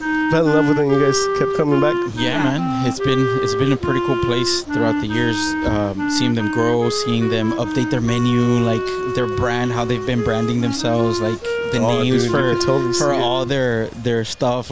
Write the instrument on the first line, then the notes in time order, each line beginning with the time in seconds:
clarinet
0.00 D#4
0.42 D4
0.85 G4
1.67 F4
2.14 D#4
2.30 D4
2.54 C4
2.96 G4
3.79 F4
4.65 D4
5.06 D#4
5.95 D4
6.34 D#4
6.78 G#4
7.18 F#4
7.38 E4
7.59 D#4
8.03 F#4
10.14 G#4
10.55 C#4
10.76 D#4
10.95 F4
11.41 A#4
11.86 G#4
12.07 G4
12.25 F4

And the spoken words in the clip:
fell in love with it and you guys kept coming back. Yeah, Yeah. man, it's been it's been a pretty cool place throughout the years. Um, seeing them grow, seeing them update their menu, like their brand, how they've been branding themselves, like the Oh, names dude, for totally for see it. all their their stuff.